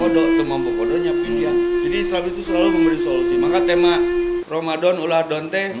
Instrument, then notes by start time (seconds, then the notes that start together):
viola
0.00 E4
0.46 F4
2.46 E4
2.96 F4